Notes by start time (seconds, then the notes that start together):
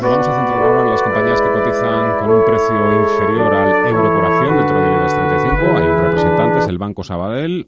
0.00 B3 F#4 B4 D5
0.58 A3
1.11 G#3 E4
2.24 A3 A4 C#5
2.78 G#3
3.34 F#3 D4 D5
3.91 E3 E4 C#5
4.47 D3 F#4 B4
5.58 E3 E4 G#4
6.15 D4